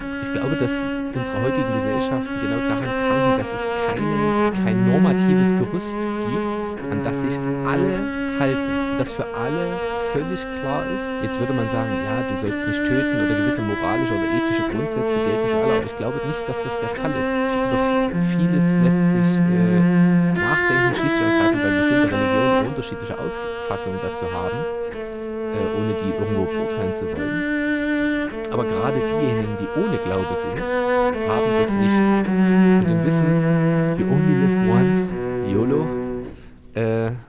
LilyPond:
\new Staff \with { instrumentName = "cello" } { \time 4/4 \tempo 4 = 53 cis'4 c'4 cis'8 c'8 ais8 gis8 | fis4 gis4 cis4 cis'4 | ais4 c'2 d'4 | e'4 a4 ais4 c'4 |
f2 f'8 e'8 d'8 c'8 | ais2 a2 | d'4 a4 ais4 b8 a8 | g8 fis8 e4 fis4 b,4 | }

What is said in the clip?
ich glaube, dass unsere heutigen Gesellschaften genau daran kranken, dass es keinen, kein normatives Gerüst gibt, an das sich alle halten, das für alle völlig klar ist. Jetzt würde man sagen, ja, du sollst nicht töten oder gewisse moralische oder ethische Grundsätze gelten für alle, aber ich glaube nicht, dass das der Fall ist. Über vieles lässt sich äh, nachdenken, schlicht und ergreifend, weil bestimmte Religionen unterschiedliche Auffassungen dazu haben, äh, ohne die irgendwo beurteilen zu wollen. Aber gerade diejenigen, die ohne Glaube sind, haben das nicht. Und im Wissen, you only live once, YOLO, äh,